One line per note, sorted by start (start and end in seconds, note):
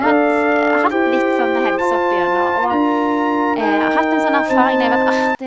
0.00 0.90 D4
0.00 0.90 A4
0.00 0.90 D5
0.00 0.90 F5
0.90 1.79 E4
0.90 1.79 G4
0.90 2.69 C5
0.90 1.78 G5
1.78 3.58 F4
1.78 2.69 F4
1.78 2.67 A5
2.69 3.58 D4
2.69 4.46 A#4
2.69 3.58 A#5
3.58 5.35 D#4
3.58 4.48 D#4
3.58 4.49 G5
4.46 5.35 C4
4.46 5.35 C5
4.46 5.35 A5